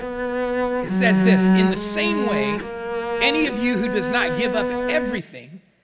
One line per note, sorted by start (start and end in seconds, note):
0.00 0.86 B3
0.88 1.73 F#3
1.73 2.59 G#3
2.60 3.46 A#3
3.48 5.19 B3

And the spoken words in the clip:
It says this In the same way, any of you who does not give up everything,